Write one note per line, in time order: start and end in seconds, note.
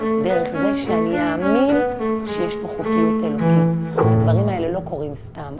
0.00 0.27 A3
0.27 0.54 B3
0.54 0.82 C#4
0.88 1.11 A3
1.11 1.40 D4
1.40 1.69 C#4
1.71 1.99 B3
1.99 2.26 A3
2.26 2.83 G#3
2.84 3.39 A3
3.39 3.96 E3
4.01 4.58 A2